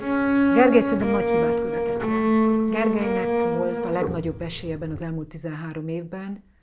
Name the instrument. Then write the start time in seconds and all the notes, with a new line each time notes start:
double bass
0.00 C#4
1.01 A#3
2.02 A3
3.02 A#3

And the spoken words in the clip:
Gergely szerintem nagy hibát követett el. Gergelynek volt a legnagyobb esélye ebben az elmúlt 13 évben,